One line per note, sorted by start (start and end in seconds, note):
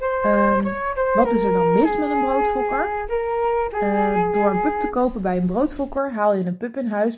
0.00 0.62 C5
0.64 0.94 C#5
0.96 1.24 C5
1.24 1.84 A#4
1.84 3.08 G#4
3.08 3.70 A#4
3.72 4.95 G#4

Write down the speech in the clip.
ehm, wat is er dan mis met een broodfokker? Eh, door een pup te kopen bij een broodfokker haal je een pup in huis